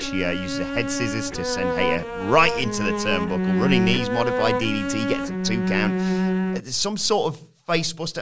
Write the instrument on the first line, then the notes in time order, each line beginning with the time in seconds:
cello
0.00 C#4
1.34 B3
1.99 A#3
2.62 G#3
3.28 F#3
3.97 B3
4.62 C#4
5.27 F#3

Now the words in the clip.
She uh, uses a head scissors to send Hayter right into the turnbuckle. Running knees, modified DDT, gets a two count. Uh, There's some sort of face buster.